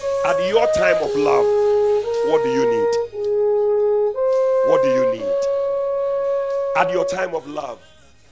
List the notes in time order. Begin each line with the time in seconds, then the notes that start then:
0.00 C#5
0.53 D#5
1.03 G#4
2.03 A#4
3.12 G#4
4.14 C5
5.18 C#5